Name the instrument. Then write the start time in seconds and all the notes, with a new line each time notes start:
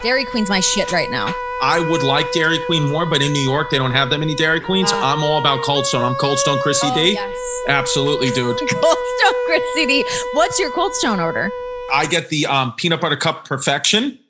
violin
0.00 B4
4.63 A#4
5.75 C#5
6.93 B4